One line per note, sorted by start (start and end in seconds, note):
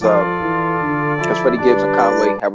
0.00 0.40 F3
0.00 1.18 F4
0.00 1.60 A4
0.00 2.40 D5
0.40 0.80 E3
0.80 1.20 D3
1.18 1.60 F3
1.18 1.57 E4
1.57 2.40 G3
1.57 2.37 D4
1.57 2.40 B4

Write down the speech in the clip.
because uh, Freddie Gibbs and Conway have